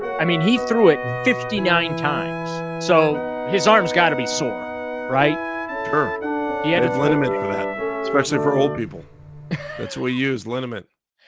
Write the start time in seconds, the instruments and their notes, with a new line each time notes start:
0.00 tuba A#3, trombone F#4, horn C#5, trumpet F#5
0.24 trumpet E5
0.53 tuba B3, horn B4, trumpet D#5
1.02 tuba B2
1.55 tuba E3, trombone E4, trumpet G#5
3.10 tuba B3, trombone D#4, trumpet F#5
5.19 tuba E4, trombone E4, trumpet G#5
5.67 tuba C#4, horn A4, trumpet A5
6.20 tuba D4, trombone D4, trumpet F#5
6.47 tuba C#4
6.72 tuba B3, horn B4
6.99 tuba A3
7.23 tuba G3, trumpet E5
7.76 tuba A3, trombone C#4, horn A4
8.02 horn G4
8.26 tuba D3, trombone A3, horn F#4, trumpet D5